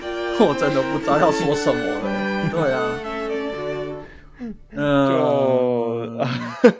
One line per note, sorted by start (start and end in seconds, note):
0.00 0.50 A#3
0.00 0.52 F4
0.00 0.50 D5
0.00 1.01 G5
0.50 1.00 C4
0.50 1.51 E4
0.50 0.75 C5
0.76 1.01 A#4
1.01 1.51 C#4
1.01 2.00 A4
1.01 1.52 A5
1.51 3.03 D4
1.51 2.00 D4
1.51 2.02 F#5
2.00 2.50 G3
2.00 2.50 B4
2.00 2.54 G5
2.52 3.52 A3
2.52 4.05 A4
2.52 3.03 F#5
3.03 3.53 C#4
3.03 3.29 E5
3.29 4.04 D5
3.52 4.02 D3
3.52 4.03 F#4